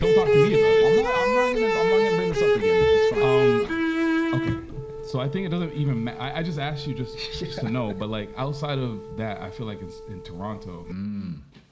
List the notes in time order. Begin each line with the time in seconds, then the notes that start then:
0.02 A4
0.26 G#4
0.51 A4
1.03 B4
1.54 A4
2.34 G#4
2.61 A4
3.14 G#4
3.68 E4
4.71 A4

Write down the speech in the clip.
Don't talk to me about it. I'm not. I'm not gonna. I'm not gonna bring this up again, man. That's fine. Um, It's fine. Okay. So I think it doesn't even matter. I, I just asked you just, just to know, but like outside of that, I feel like in, in Toronto, Mm.